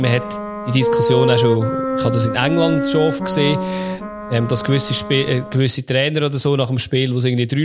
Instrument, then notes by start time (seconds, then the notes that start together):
bassoon
0.00 G#3
0.78 A#3
1.58 C4
2.39 C#4
3.19 F#3
3.99 G#3